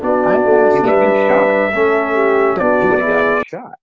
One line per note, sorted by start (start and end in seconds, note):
0.00 0.44 B3
0.00 1.71 D4
0.00 0.85 F#4
0.00 0.86 D5
0.44 0.86 A3
0.85 1.72 G3
0.85 1.71 B4
0.85 2.58 E5
1.72 2.58 A3
1.72 2.60 C#4
1.72 2.13 A4
2.13 2.56 G4
2.58 3.43 B3
2.58 2.99 D4
2.58 3.03 F#4
2.58 3.43 D5
2.99 3.42 E4
2.99 3.43 G#4